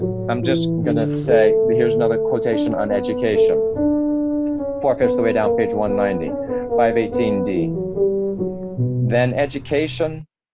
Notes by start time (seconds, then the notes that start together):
0.00 F#3
0.41 E3
0.82 D3
1.27 A3
2.51 D4
2.69 C#4
2.89 B3
3.33 A3
3.75 D4
4.57 C#4
5.01 B3
5.42 A#3
5.87 B3
6.26 C#4
6.48 B3
6.69 A#3
7.12 B3
7.53 E3
7.74 F#3
7.95 G3
8.38 F#3
8.77 B2